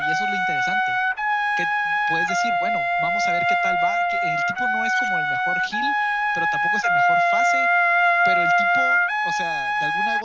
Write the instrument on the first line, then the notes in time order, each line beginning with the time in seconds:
trumpet
0.00 F#5
1.16 G#5
2.28 F5
4.55 F#5
5.71 G#5
6.82 F5
9.08 G#5